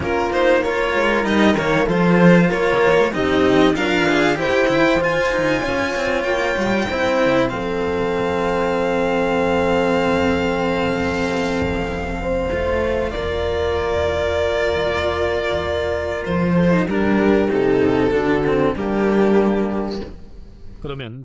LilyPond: <<
  \new Staff \with { instrumentName = "violin" } { \time 4/4 \tempo 4 = 96 ais'8 c''8 cis''4 dis''8 cis''8 c''4 | cis''4 dis''4 f''4 g''4 | gis''2 g''2 | f''1~ |
f''1~ | f''4 d''2.~ | d''2 c''4 ais'4 | a'2 g'2 | }
  \new Staff \with { instrumentName = "horn" } { \time 4/4 f'4 ais'2 a'4 | ais'4 g'4 f'4 c''4~ | c''4 cis''2 c''4 | a'1~ |
a'2.~ a'8 c''8~ | c''4 ais'2.~ | ais'2~ ais'8 a'8 g'4~ | g'4 fis'4 d'2 | }
  \new Staff \with { instrumentName = "cello" } { \time 4/4 cis'8 dis'8 f'4 dis'8 ais8 f'4~ | f'4 dis'4 ais'8 gis'8 g'8 e'8 | f'2. e'4 | c'1~ |
c'1 | f'1~ | f'2~ f'8. dis'16 d'4 | dis'4 d'8 c'8 ais2 | }
  \new Staff \with { instrumentName = "cello" } { \time 4/4 ais4. gis8 g8 dis8 f4 | ais4 c'4 d'4 e'4 | f'8 dis'8 cis'8 c'8 ais8 g8 c'4 | f1~ |
f1 | a4 ais2.~ | ais2 f4 g4 | c4 d4 g2 | }
>>